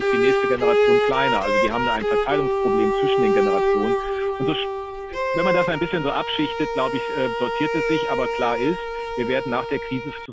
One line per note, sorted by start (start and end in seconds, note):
0.00 0.57 G4
0.59 1.12 G#4
1.12 1.41 A#4
1.41 1.70 C5
1.71 1.99 A#4
2.01 2.28 G#4
2.28 5.13 G4
5.13 5.70 C5
5.72 10.26 A#4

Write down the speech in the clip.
ist die nächste Generation kleiner. Also die haben da ein Verteilungsproblem zwischen den Generationen. Und so, wenn man das ein bisschen so abschichtet, glaube ich, äh, sortiert es sich. Aber klar ist, wir werden nach der Krise zu